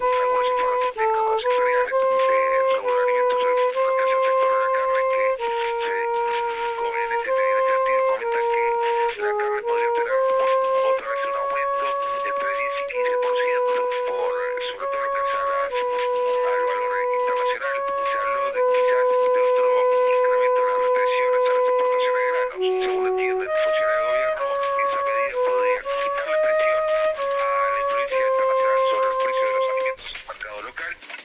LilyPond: \new Staff \with { instrumentName = "saxophone" } { \time 4/4 \tempo 4 = 64 b'4 a'8 b'8 c''4 b'4 | c''4.~ c''16 ais'2 c''16~ | c''8. ais'4 gis'8 ais'8 c''4 cis''16~ | cis''4.~ cis''16 b'2 cis''16~ |
cis''8. b'2 cis''4 b'16~ | b'1 | fis'4 dis''4 cis''4 b'8 cis''8 | dis''4 cis''4 c''2 | }